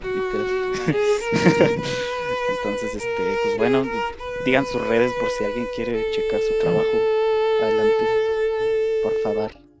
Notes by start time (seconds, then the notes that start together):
0.03 F#4
0.91 G#4
1.20 A#4
1.76 B4
2.99 A#4
3.58 G#4
3.83 A#4
4.18 B4
5.92 A4